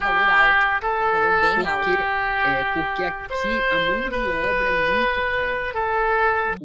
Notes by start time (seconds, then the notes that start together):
0.00 G4
0.82 A4
1.64 G4
3.30 C5
4.11 B4
5.73 A4